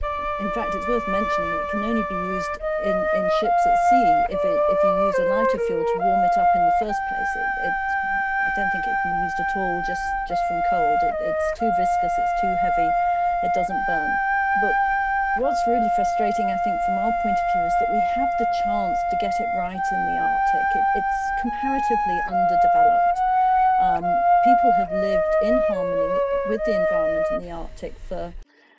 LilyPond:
\new Staff \with { instrumentName = "flute" } { \time 4/4 \tempo 4 = 70 d''2. dis''4 | f''4 d''4 c''8 ais'8 f''4 | g''1 | f''4 dis''8 f''2~ f''8 |
g''2 f''2~ | f''2. g''4~ | g''4 gis''4 f''4 fis''4 | f''4 dis''4 cis''4 dis''4 | }